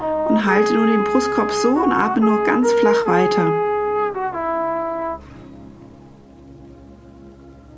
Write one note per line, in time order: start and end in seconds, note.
0.00 0.43 D#4
0.47 1.75 G#4
1.75 2.18 F#4
2.21 2.62 G#4
2.62 3.05 A#4
3.05 4.13 G#4
4.14 4.33 F#4
4.33 5.19 E4